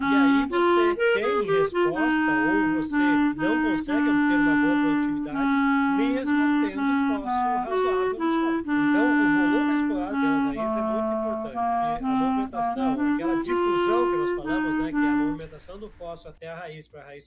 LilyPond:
\new Staff \with { instrumentName = "clarinet" } { \time 4/4 \tempo 4 = 125 cis'4 f'4 ais'8 gis'8 g'8 f'8 | dis'2 d'4 dis'4 | d'2. cis'4~ | cis'4 d'4 cis'4 b4 |
fis'4 e'4 d'2~ | d'4 cis'4 a2 | ais4 c'4 ais8 c'8 d'8 e'8 | f'2 dis'4 d'4 | }